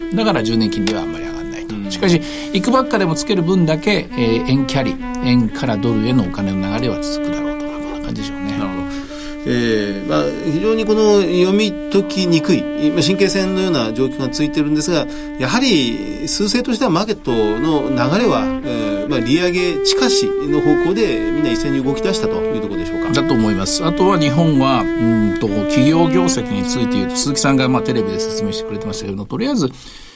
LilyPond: \new Staff \with { instrumentName = "viola" } { \time 4/4 \tempo 4 = 66 e'2 d'2~ | d'8 b8 c'8 b8 cis'4 d'4~ | d'4 cis'4 d'2~ | d'1~ |
d'2. e'8 d'8 | c'8 d'8 e'16 f'16 g'4 f'8 e'4 | a4 e'4 d'4 e'4 | d'8 c'8 b4 a2 | }